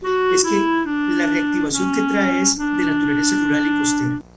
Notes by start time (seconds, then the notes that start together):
0.02 F#4
0.43 E4
0.85 D4
1.70 C#4
2.56 D4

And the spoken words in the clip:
es que la reactivación que trae es de naturaleza rural y costera.